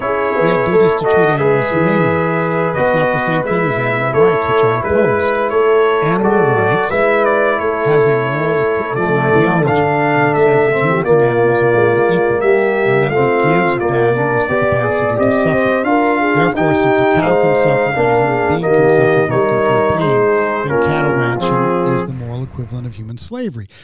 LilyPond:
<<
  \new Staff \with { instrumentName = "trumpet" } { \time 4/4 \tempo 4 = 87 cis''4. dis''8 e''2 | dis''4 e''4 cis''4 b'4 | cis''4 d''4 e''8 d''8 cis''4~ | cis''4 d''4 f''4 e''4 |
d''2 e''4 f''4 | d''2 dis''4 f''4 | g''4 f''2 dis''4 | cis''4 c''4 ais'4 gis'4 | }
  \new Staff \with { instrumentName = "horn" } { \time 4/4 gis'4 a'4 b'2~ | b'2 a'4 b'4 | a'2 b'4 a'4~ | a'2.~ a'8. g'16 |
f'2 g'4 f'4~ | f'8 ais'8 d''4. c''8 ais'8 gis'8 | g'4 c''4 ais'8 gis'8 g'4 | ais'4 gis'4 f'2 | }
  \new Staff \with { instrumentName = "trombone" } { \time 4/4 e'4. fis'8 gis'2 | fis'4 e'2.~ | e'4 fis'4 e'2~ | e'4 a4 d'4. c'8 |
ais2. c'4 | ais8 d'8 g'8 gis'8 g'4 f'4 | dis'2 d'4 ais4 | dis'2 cis'4 c'4 | }
  \new Staff \with { instrumentName = "tuba" } { \time 4/4 cis'8 b8 a4 gis8 e4. | b4 gis4 a4 gis4 | a4 gis8 fis8 gis4 a4~ | a4 f8 e8 d4 a4 |
ais4 gis4 g4 a4 | ais4 b4 c'4 d'4 | dis'4 gis4 ais4 dis4 | g4 gis4 ais4 f4 | }
>>